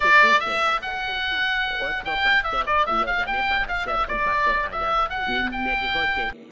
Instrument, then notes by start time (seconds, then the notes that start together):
oboe
0.00 D5
0.40 E5
0.82 F#5
2.04 G5
2.43 E5
2.66 D5
2.86 E5
3.05 F5
3.26 G5
3.68 F5
3.86 E5
4.08 D5
4.71 E5
5.09 F#5
5.52 G5